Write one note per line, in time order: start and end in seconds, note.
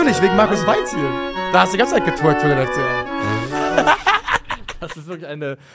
0.00 0.46 A#3
0.00 0.89 F#4
0.00 0.43 A#4
0.00 0.45 F#5
0.45 0.89 B3
0.45 0.86 D#5
0.45 1.32 G#5
0.86 1.34 C#4
0.86 1.32 F4
0.86 1.94 C#5
1.32 1.75 F#3
1.32 1.75 F#4
1.32 1.76 A#5
1.75 2.17 C#4
1.75 2.19 F4
1.75 2.19 G#5
1.98 2.17 B4
2.17 2.60 D4
2.17 3.06 F#4
2.17 2.60 A4
2.17 2.61 F#5
2.61 3.03 B3
2.61 3.05 D5
2.61 3.48 G#5
3.03 3.47 C#4
3.03 3.46 E4
3.03 3.48 C#5
3.46 3.91 D4
3.46 3.90 F#4
3.46 3.70 A4
3.46 3.93 F#5
3.70 3.80 B4
3.80 3.91 A4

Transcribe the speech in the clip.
Natürlich, wegen Markus Nein. Weinziel. Da hast du die ganze Zeit getwerkt für den FCA. Das ist wirklich eine,